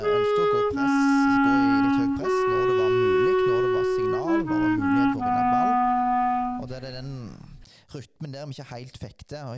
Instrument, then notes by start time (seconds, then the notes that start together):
clarinet
0.00 G#4
0.72 C#4
2.21 F#4
4.24 E4
4.43 D#4
4.77 C#4
5.16 B3